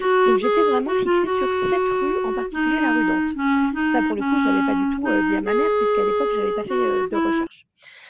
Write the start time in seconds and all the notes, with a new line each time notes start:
0.00 F#4
0.40 G#4
0.85 F#4
1.04 F4
1.25 F#4
2.51 D#4
3.34 C#4
3.72 D#4
4.17 C#4
5.01 D#4
5.42 G#4
6.66 F#4
7.10 E4